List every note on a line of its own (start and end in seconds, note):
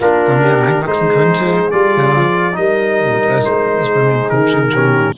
0.00 0.84 A#3
0.00 0.85 D4
0.00 0.41 F4
0.00 0.86 A#4
0.41 0.84 G4
0.85 1.71 G#3
0.85 1.71 D#4
0.85 2.58 G#4
0.85 1.70 C5
1.70 2.15 G3
1.70 2.52 F4
1.70 2.56 D5
2.15 2.57 F3
2.52 3.43 G3
2.52 4.67 D#4
2.52 3.86 A#4
2.52 3.42 D#5
3.44 4.28 G#3
3.44 4.29 C5
3.86 4.71 G#4
4.28 5.12 D#3
4.28 5.12 A#4
4.71 5.12 C#4
4.71 5.12 G4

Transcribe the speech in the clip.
da mehr reinwachsen könnte. Ja, gut, er ist, ist bei mir im Coaching. Schauen wir mal, was